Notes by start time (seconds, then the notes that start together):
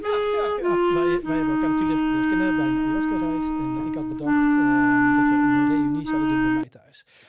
0.00 G#4
0.60 F4
1.21 D#4
4.22 D4
6.03 D#4